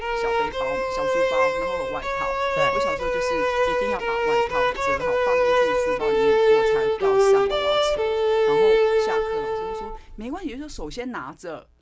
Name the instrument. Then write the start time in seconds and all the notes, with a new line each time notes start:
violin
0.00 A#4
0.52 C5
2.01 C#5
2.99 B4
3.99 A#4
4.49 B4
4.75 C#5
4.99 B4
5.99 A4
7.00 G4
7.50 D5
7.97 A4